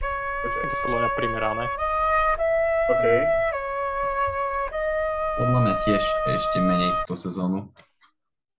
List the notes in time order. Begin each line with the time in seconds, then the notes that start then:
0.01 C#5
1.77 D#5
2.37 E5
3.52 C#5
4.71 D#5